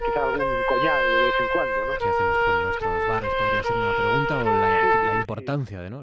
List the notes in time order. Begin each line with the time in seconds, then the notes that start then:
0.00 A#4
0.38 C5
2.00 A#4
2.80 A4
3.22 C5
3.64 A#4
4.44 A4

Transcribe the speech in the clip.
quizá algún coñac de vez en cuando, ¿no? ¿Qué hacemos con nuestros bares? Podría ser una pregunta o la, importancia, de, ¿no?